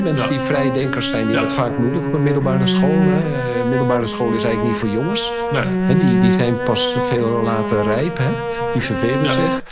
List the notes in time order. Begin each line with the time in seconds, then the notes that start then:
0.00 C4
0.83 C#4
1.61 C#3
2.42 F#3
3.21 B3
4.00 G#3
4.81 A#3
5.64 F#3
6.41 B3
7.19 G#3
8.00 A#3
8.83 C4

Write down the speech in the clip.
Mensen Ja. die vrijdenkers zijn... die hebben het vaak moeilijk op een middelbare school. Hè? Eh, middelbare school is eigenlijk niet voor jongens. nee. Hè? Die, die zijn pas veel later rijp. Hè? Die vervelen zich.